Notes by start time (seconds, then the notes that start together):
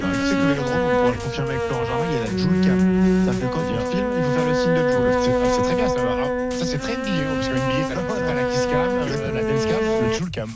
0.00 C#4
0.57 B3
1.14 A#3
2.28 F#3
3.40 B3
6.79 C4
7.92 B3
9.09 A3